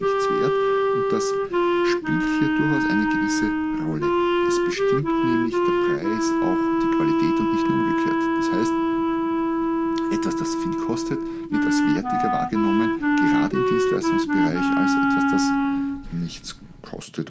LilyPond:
\new Staff \with { instrumentName = "clarinet" } { \time 4/4 \tempo 4 = 120 g'2. f'4 | dis'1 | f'4. g'8 e'4 f'4 | e'1~ |
e'1~ | e'2. d'4 | b4 e'4 d'4 fis'4 | e'8 d'8 cis'2. | }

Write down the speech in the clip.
nichts wert. Und das spielt hier durchaus eine gewisse Rolle. Es bestimmt nämlich der Preis auch die Qualität und nicht nur umgekehrt. Das heißt, etwas, das viel kostet, wird als wertiger wahrgenommen, gerade im Dienstleistungsbereich, als etwas, das nichts kostet